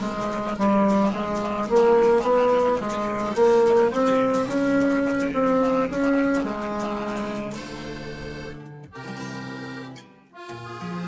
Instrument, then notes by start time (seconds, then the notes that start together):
bassoon
0.00 G#3
0.57 G3
1.12 G#3
1.69 A#3
2.22 B3
2.80 G#3
3.35 A#3
3.93 C4
4.47 C#4
5.33 C4
5.89 C#4
6.43 G#3